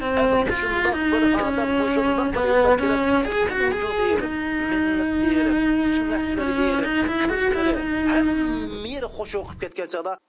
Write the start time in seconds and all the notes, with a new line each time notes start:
0.00 C4
0.49 F4
0.92 D#4
1.41 C#4
2.34 B3
2.78 C#4
3.25 G#4
3.49 F#4
3.71 G#4
4.19 D#4
6.37 C#4
6.83 D#4
7.06 E4
7.29 F#4
7.54 E4
7.73 D#4